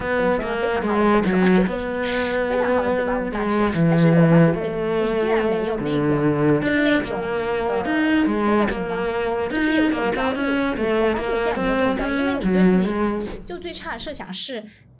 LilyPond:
\new Staff \with { instrumentName = "cello" } { \time 4/4 \tempo 4 = 145 b4 ais4 gis4 fis4 | b1 | gis4 e2 a4~ | a2 d2 |
d'4 ais2 dis'4 | gis4 ais2 dis'4 | ais8 c'8 cis'4 a4 ais4 | c'4 cis'4 fis4 gis4 | }